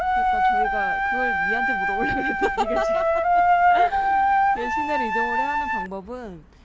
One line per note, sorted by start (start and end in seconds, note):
0.00 0.63 F#5
0.63 2.59 G5
2.64 3.23 E5
3.23 3.88 F5
3.90 4.55 G5
4.55 5.85 A5